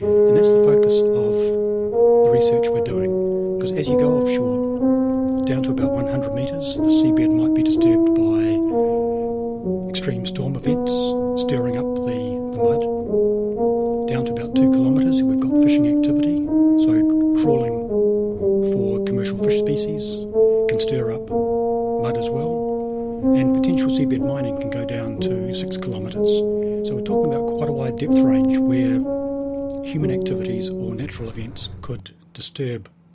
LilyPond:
\new Staff \with { instrumentName = "tuba" } { \time 4/4 \tempo 4 = 62 gis2 ais4 fis4 | b4 c'4 cis'4 dis'4 | e'4 ais4 fis4 b4~ | b4 ais8 gis8 ais4 c'4 |
d'4 dis'4 ais8 gis8 g4 | gis4 a4 ais2 | c'4 cis'4 fis4 gis4 | ais4 c'4 cis'4 fis4 | }